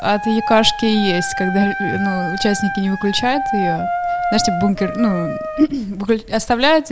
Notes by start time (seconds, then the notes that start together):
0.00 G#5
0.94 G5
2.83 G#5
3.32 G5
3.77 F5
4.74 D#5